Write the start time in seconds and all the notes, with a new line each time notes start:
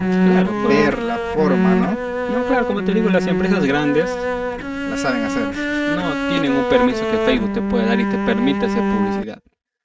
0.00 F#3
0.45 G#3
0.92 A#3
1.37 F#3
1.85 B3
2.76 F#3
3.66 B3
4.61 C#4
5.54 D4
6.01 C#4
6.46 B3
6.90 A3
7.38 G3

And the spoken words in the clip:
Claro, pues. ver la forma, ¿no? No, claro, como te digo, las empresas grandes La saben hacer. no tienen un permiso que Facebook te puede dar y te permite hacer publicidad.